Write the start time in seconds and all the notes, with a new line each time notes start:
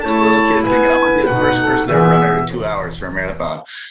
0.00 A3 E4 C#5 A5
0.63 B3 B4 G#5
1.26 B2 D#4 F#5
1.59 A4
1.86 E3 B3 G#4 E5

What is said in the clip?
as a little kid thinking, I want to be the first person to ever run under two hours for a marathon.